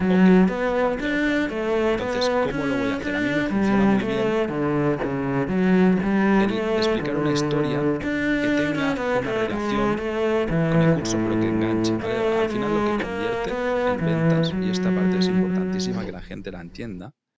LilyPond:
\new Staff \with { instrumentName = "cello" } { \time 4/4 \tempo 4 = 120 fis4 b4 d'4 a4 | b4 cis'4 d'4 g4 | a4 d4 cis4 fis4 | g4 a4 d2 |
d'4. cis'8 b8 a8 gis4 | a4 e4 a,2 | a4 gis4 ais4 b4 | e4 fis2. | }